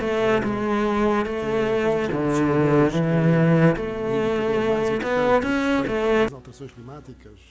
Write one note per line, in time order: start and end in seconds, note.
0.00 0.42 A3
0.43 1.25 G#3
1.25 2.09 A3
2.11 2.92 D3
2.92 3.75 E3
3.76 5.01 A3
5.02 5.42 B3
5.42 5.84 C#4
5.87 6.28 A3